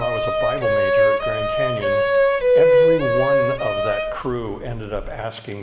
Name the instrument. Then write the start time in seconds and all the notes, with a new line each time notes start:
violin
0.00 D#5
0.61 C#5
1.19 D#5
1.81 C#5
2.40 B4
2.99 C#5
3.58 D#5